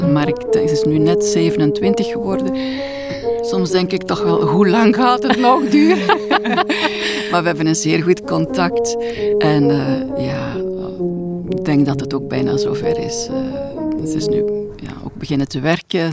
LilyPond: \new Staff \with { instrumentName = "tuba" } { \time 4/4 \tempo 4 = 131 cis'8 b8 a4 gis2 | ais4 c'4 cis'4 ais4 | fis4 gis2.~ | gis1~ |
gis2 cis'8 c'8 ais4 | gis4 ais8 c'8 cis'4 fis4 | f4 fis4 cis4 gis4 | ais4 c'8 cis'8 dis'8 dis8 gis4 | }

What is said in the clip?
Hm. Maar ik, ze is nu net 27 geworden. Soms denk ik toch wel, hoe lang gaat het nog duren? maar we hebben een zeer goed contact. En uh, ja, ik denk dat het ook bijna zover is. Uh, ze is nu ja, ook beginnen te werken.